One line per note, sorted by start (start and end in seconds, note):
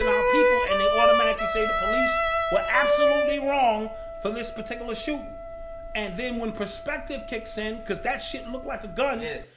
0.00 0.66 B4
0.67 1.34 D5
1.38 2.72 E5
2.73 3.39 D5
3.39 9.44 E5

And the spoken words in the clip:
in our people, and they automatically say the police were absolutely wrong for this particular shooting. And then when perspective kicks in, because that shit looked like a gun, Yeah.